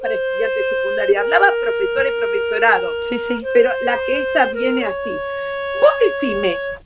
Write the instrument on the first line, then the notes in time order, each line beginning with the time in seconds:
clarinet
0.00 C5
1.15 A#4
3.42 C5
4.54 A#4
4.80 C#5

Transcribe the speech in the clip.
para estudiantes secundarios, hablaba profesores, profesorado. Sí, sí. Pero la que esta viene así. Vos decime,